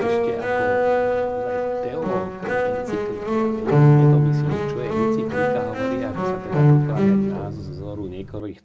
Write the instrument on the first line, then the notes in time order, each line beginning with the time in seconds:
double bass
0.00 A#3
0.40 B3
2.03 F#3
2.48 B3
2.88 G#3
3.26 A3
3.70 D3
4.49 G#3
4.90 A3
5.32 B3
5.73 C4
6.15 F#3
6.53 D3
6.95 G3